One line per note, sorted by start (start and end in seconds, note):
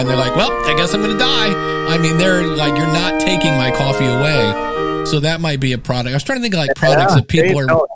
0.00 0.43 B3
0.00 0.45 D#4
0.00 0.23 F#4
0.00 0.47 D#5
0.23 0.45 G#4
0.44 0.87 A#3
0.44 0.88 F4
0.44 3.43 A#4
0.44 0.86 D5
0.86 2.15 D#3
0.86 2.59 G4
0.86 2.58 D#5
2.16 2.59 D#4
2.58 3.03 D4
2.58 3.02 F4
2.58 3.00 F5
3.00 4.31 D#4
3.00 3.24 D#4
3.00 3.86 G5
3.24 3.44 D4
3.43 3.65 C4
3.43 4.29 C5
3.65 3.86 A#3
3.86 4.29 G#3
3.86 4.54 F5
4.31 4.74 A#3
4.31 4.75 D4
4.31 5.16 A#4
4.54 5.18 D#5
4.74 5.17 D#3
4.74 5.18 G4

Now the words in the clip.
And they're like, well, I guess I'm going to die. I mean, they're like, you're not taking my coffee away. So that might be a product. I was trying to think of like products that people are.